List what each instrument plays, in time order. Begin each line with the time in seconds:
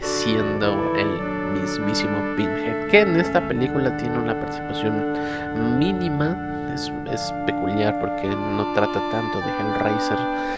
0.00 bassoon D3, clarinet F#4, oboe A4, flute D5
0.59 bassoon E3, clarinet E4
1.17 bassoon F#3, clarinet D4
1.79 bassoon G3
2.34 bassoon A3, flute E5
2.94 clarinet C#4
3.53 bassoon D3, clarinet D4, flute F#5
7.03 bassoon D4, flute F5
8.23 clarinet F4, oboe D5, flute A5
9.39 bassoon B3, clarinet D4, flute G5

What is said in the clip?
siendo el mismísimo Pinhead que en esta película tiene una participación mínima. Es, es peculiar porque no trata tanto de Hellraiser